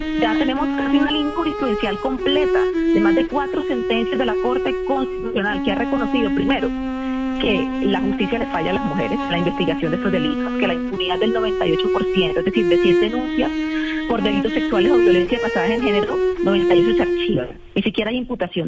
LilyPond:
\new Staff \with { instrumentName = "viola" } { \time 4/4 \tempo 4 = 110 dis'4 cis'4 gis'2 | fis'4 e'4 fis'2~ | fis'2 cis'2 | c'2. cis'4~ |
cis'2 b2 | fis'2. f'4 | dis'2 cis'8 dis'8 f'4 | ais'4 gis'8 fis'8 f'2 | }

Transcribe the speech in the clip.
Ya tenemos casi una línea jurisprudencial completa de más de cuatro sentencias de la Corte Constitucional que ha reconocido, primero, que la justicia le falla a las mujeres en la investigación de estos delitos, que la impunidad del 98%, es decir, de 100 denuncias por delitos sexuales o violencia basadas en género, 98 se archivan, ni siquiera hay imputación